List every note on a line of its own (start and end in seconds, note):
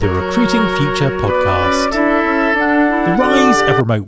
0.00 1.25 F#3
0.00 1.92 F#4
0.00 1.28 A#4
0.00 1.29 C#5
1.25 1.57 B3
1.25 1.90 B4
1.25 1.91 D5
1.59 1.91 C#4
1.90 2.24 D4
1.90 2.55 E4
1.90 3.18 A4
1.90 2.55 E5
2.24 2.53 C#4
2.53 3.17 D4
2.53 2.87 D4
2.53 3.80 F#5
2.88 3.18 E4
3.17 3.80 D3
3.17 3.50 F#4
3.17 3.80 D5
3.53 3.80 G4